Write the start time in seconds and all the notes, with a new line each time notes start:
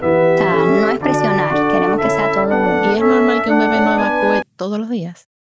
0.00 E3 B3 G4 E5
0.48 A3 C#4
1.00 D3 D4 F#4 D5
1.49 D4 F#4 A4
1.97 C#4 E4 E5
2.47 B3 D4 F#5
2.98 A3 C#4 E5
3.46 D4 F#5
3.73 C#4
3.95 B3 B4 G#5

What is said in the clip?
O sea, no es presionar, queremos que sea todo... Y es normal que un bebé no evacúe todos los días.